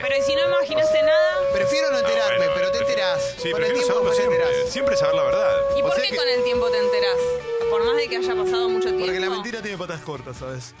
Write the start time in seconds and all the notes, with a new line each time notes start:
0.00 C#5
0.69 D#5
1.33 C#5
3.38 B4
4.72 C#5
6.08 B4
7.43 A#4
8.09 F#4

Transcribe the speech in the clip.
Pero ¿y si no imaginaste nada? Prefiero no enterarme, bueno, pero te prefiero- enterás. Sí, con el prefiero tiempo saberlo después te siempre. enterás. Siempre saber la verdad. ¿Y O por sea qué que- con el tiempo te enterás? Por más de que haya pasado mucho tiempo. Porque la mentira tiene patas cortas, ¿sabes?